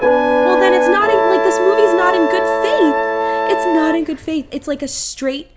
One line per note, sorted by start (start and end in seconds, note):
0.00 1.01 B3
0.00 0.99 D4
0.00 1.00 B4
0.00 1.00 G#5
0.99 4.02 A3
0.99 3.99 E4
0.99 4.03 C#5
0.99 4.00 A5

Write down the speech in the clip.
well then it's not in, like this movie's not in good faith it's not in good faith it's like a straight